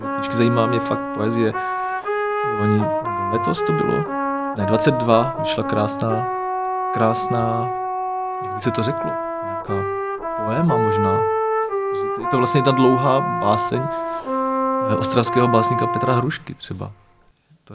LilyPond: \new Staff \with { instrumentName = "trombone" } { \time 4/4 \tempo 4 = 118 cis'2. fis'4 | gis'4. dis'8 f'4 gis'4 | cis'4 dis'4 e'8 dis'8 cis'4 | fis'1~ |
fis'4 e'2 g'4 | e'4 a'2 g'4 | f'2. e'4 | c'2 f'2 | }